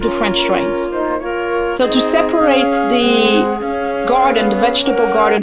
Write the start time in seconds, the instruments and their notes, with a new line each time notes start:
0.00 cello A#3, horn C#4, clarinet F4, flute A#4
0.91 horn D#4, flute C5
1.19 horn F4, clarinet A#4, flute C#5
1.79 cello C4, horn D#4, clarinet G#4, flute D#5
2.39 horn C#4, cello C#4, flute F5
2.98 cello G#3, horn C4, flute F#5
3.58 horn C#4, cello C#4, flute F5
4.20 cello B3
4.80 cello A#3, clarinet A#4, flute F#5